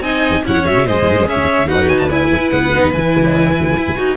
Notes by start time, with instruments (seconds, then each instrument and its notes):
0.00 cello C4, viola D#4, violin D#5 G#5
0.44 cello C#4, viola E4, violin C#5 F#5
0.64 viola F#4, violin E5
0.86 cello G#3, viola G#4, violin C5 D#5
1.26 cello C#4, violin C#5 E5
1.67 cello D#4, viola F#4, violin B4 F#5
1.88 violin G#5
1.98 violin A5
2.10 viola E4, cello E4, violin G#5
2.50 cello B3, violin F#5
2.73 viola D#4
2.92 cello E3, viola E4, violin G#5
3.77 cello E4
3.95 cello D#4, viola F#4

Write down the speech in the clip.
et selline meeldiv üllatus ikkagi laiemale võrkpallipublikule seekord tuli?